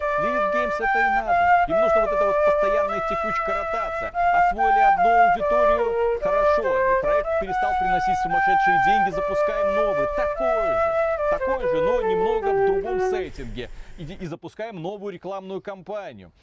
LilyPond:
\new Staff \with { instrumentName = "flute" } { \time 4/4 \tempo 4 = 145 d''2 g''4 f''4 | e''4 d''2 e''4~ | e''2 f''4 g''4 | f''4 d''4 ais'4 d''4 |
c''4 d''8 e''8 fis''2 | g''2 d''2~ | d''4 e''2 d''8 c''8 | b'4 a'4 g'4 fis'4 | }